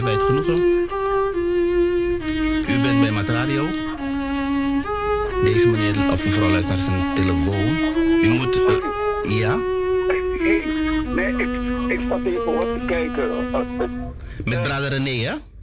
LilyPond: \new Staff \with { instrumentName = "viola" } { \time 4/4 \tempo 4 = 136 g'4 f'4 g'4 f'4~ | f'4 dis'4 cis'4 dis'4~ | dis'4 cis'2 gis'4 | fis'8 f'8 dis'8 cis'8 dis'4 cis'4~ |
cis'4 dis'4 e'4 fis'4 | gis'4 fis'2~ fis'8 e'8 | dis'4 b2. | ais4 b2. | }